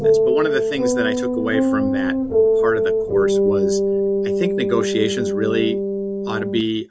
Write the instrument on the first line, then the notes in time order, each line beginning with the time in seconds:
tuba
0.00 A3
0.77 B3
1.51 C4
2.30 A3
3.09 G3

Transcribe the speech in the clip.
this. But one of the things that I took away from that part of the course was I think negotiations really ought to be,